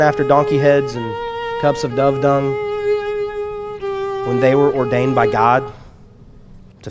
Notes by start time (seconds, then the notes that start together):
0.00 G#4
0.94 A#4
1.89 G#4
3.80 G4
4.76 G#4